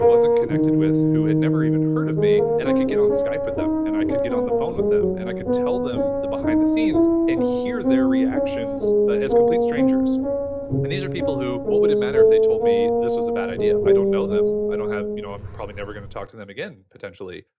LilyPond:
\new Staff \with { instrumentName = "tuba" } { \time 4/4 \tempo 4 = 126 ais4 dis2.~ | dis8 gis8 ais8 c'8 gis8 cis'4 dis'8~ | dis'8 cis'8 b8 ais8 gis8 fis4 b8~ | b8 cis'4 dis'4 e'4 b8~ |
b8 c'4 cis'4 gis4 ais8~ | ais8 c'4 cis'4 cis4 cis'8~ | cis'8 gis4 a4 ais4.~ | ais8 gis8 g4 gis2 | }